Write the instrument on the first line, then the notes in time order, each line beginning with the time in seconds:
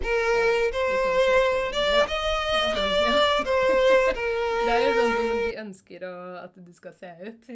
violin
0.02 A#4
0.72 C5
1.72 D5
2.07 D#5
2.75 D5
3.45 C5
4.14 A#4